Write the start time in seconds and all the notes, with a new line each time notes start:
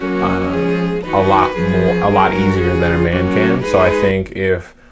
0.00 F#3 A#3 C#4 F#4
0.51 F3 G#3 G#4
1.02 D#3 D#4 F#4 B4
1.53 F3 C#4 G#4
2.07 F#3 A#4
2.32 F#4
2.56 C#3 G#4
2.84 F4
3.10 F#3 A#3 C#4 F#4
3.59 G#3 D#4 G#4 B4